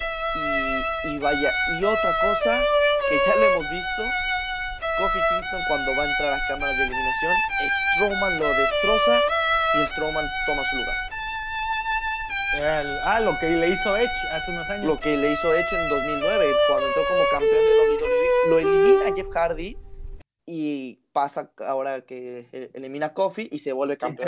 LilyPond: \new Staff \with { instrumentName = "violin" } { \time 4/4 \tempo 4 = 100 e''2 fis''4 e''4 | d''4 cis''4 fis''2 | e''4 fis''2 g''8 a''8~ | a''8 g''4 fis''8 e''8 d''4 e''8~ |
e''8 fis''2 a''4.~ | a''8 g''8 fis''2.~ | fis''4 e''2 d''4 | cis''4 a'4 b'4 g'4 | }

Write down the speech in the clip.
y, y vaya. Y otra cosa que ya lo hemos visto, Kofi Kingston cuando va a entrar a cámara de eliminación, Strowman lo destroza y Strowman toma su lugar. El- ah, lo que le hizo Edge hace unos años. Lo que le hizo Edge en 2009, cuando entró como campeón de WWE, lo elimina Jeff Hardy y pasa ahora que eh, elimina a Kofi y se vuelve Y campeón.